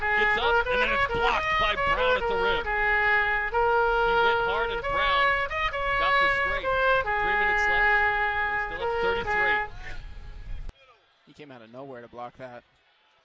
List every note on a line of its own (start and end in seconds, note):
0.00 0.41 G#4
0.41 0.63 A#4
0.65 0.86 B4
0.86 1.08 C#5
1.09 1.31 A#4
1.32 1.75 D#5
1.75 1.97 C#5
1.97 2.19 B4
2.20 2.64 A#4
2.64 3.52 G#4
3.52 4.82 A#4
4.82 5.49 C#5
5.49 5.71 D#5
5.71 6.60 C#5
6.63 7.04 C5
7.04 8.80 G#4
8.80 9.24 A#4
9.24 9.69 G#4